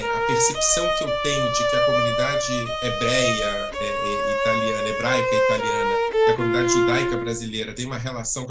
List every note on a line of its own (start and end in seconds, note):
0.00 0.53 A#4
0.54 1.06 D#5
1.06 2.65 D5
2.65 3.71 D#5
3.73 5.04 C#5
5.04 5.58 C5
5.58 6.11 A#4
6.12 6.38 A4
6.38 7.44 F4